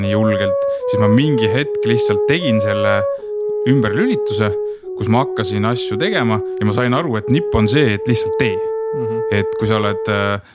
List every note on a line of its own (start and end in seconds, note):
0.00 0.79 C#5
0.79 1.19 B4
1.20 1.60 A4
1.61 2.38 G#4
2.38 3.18 C#5
3.19 4.79 G#4
4.83 7.19 F#4
7.19 7.95 G#4
7.95 10.35 A4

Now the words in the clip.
nii julgelt, siis ma mingi hetk lihtsalt tegin selle ümberlülituse, kus ma hakkasin asju tegema ja ma sain aru, et nipp on see, et lihtsalt tee Mm -hmm. et kui sa oled äh,